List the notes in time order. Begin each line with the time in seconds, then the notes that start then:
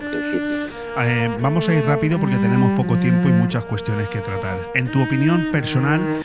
0.00 D4
0.70 A#3
1.39 A3
2.15 G3
2.81 F3
3.50 A#3
4.86 D#4
5.56 D#3